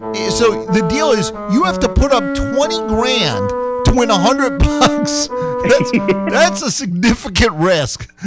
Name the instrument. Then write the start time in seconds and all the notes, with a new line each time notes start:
bassoon
0.00 A2
0.66 A3
1.33 G#3
1.62 F#3
1.96 C#4
2.62 A3
3.29 B3
3.96 C#4
4.61 D4
5.29 B3
5.95 G3